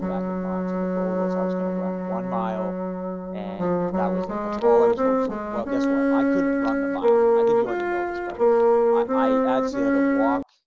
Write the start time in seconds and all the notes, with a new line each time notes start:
0.00 F#3
3.58 F3
3.91 F#3
4.28 G#3
4.60 A#3
4.96 C4
5.28 G#3
5.64 C#4
7.01 A#3
7.65 F4
8.38 A#3
9.07 C4
9.71 C#4